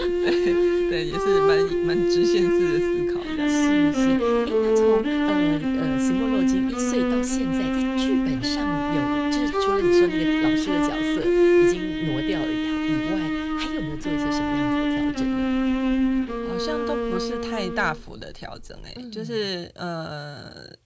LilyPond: \new Staff \with { instrumentName = "viola" } { \time 4/4 \tempo 4 = 107 f'2 g'4 f'4~ | f'4.~ f'16 dis'16 d'4 c'8 ais8 | a4 d'4 c'2 | b4 c'2 d'4~ |
d'4 g'8 f'8 dis'4 d'8 dis'8 | f'4 dis'2.~ | dis'4 d'2 c'4~ | c'4 ais2. | }